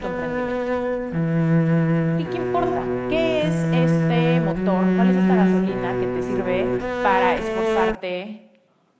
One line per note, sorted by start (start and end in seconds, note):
0.01 1.12 B3
1.12 2.25 E3
2.25 3.39 B2
3.42 4.55 E3
4.55 5.68 F#3
5.68 6.80 B2
6.80 7.36 B3
7.37 7.94 A3